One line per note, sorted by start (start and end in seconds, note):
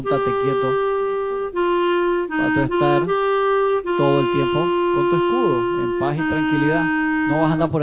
0.03 1.53 G4
1.53 2.28 F4
2.28 2.66 D#4
2.68 3.06 F4
3.06 3.83 G4
3.83 6.14 F4
6.15 7.69 D#4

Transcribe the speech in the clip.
un tate quieto. Para tú estar todo el tiempo con tu escudo, en paz y tranquilidad. No vas a andar por